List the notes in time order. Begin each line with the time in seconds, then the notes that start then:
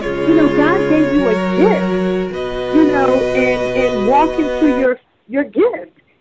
0.00 C#3 G#3 F4 C#5
1.16 F#3 F#4 A#4
2.30 B2 B4 D#5
4.32 B3